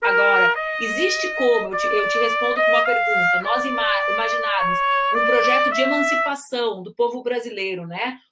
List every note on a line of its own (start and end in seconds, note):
0.02 0.55 A#4
0.55 1.69 D#5
1.72 2.56 D5
2.56 2.85 D#5
2.85 3.42 F5
3.44 4.58 D5
4.58 5.14 C#5
5.14 5.71 D5
5.71 6.28 E5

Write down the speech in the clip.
Agora, existe como, eu te, eu te respondo com uma pergunta, nós ima imaginarmos um projeto de emancipação do povo brasileiro, né?